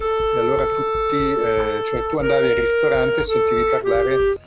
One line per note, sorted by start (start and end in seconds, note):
0.00 2.17 A4
2.19 3.27 A#4
3.27 3.82 A4
3.82 4.36 G4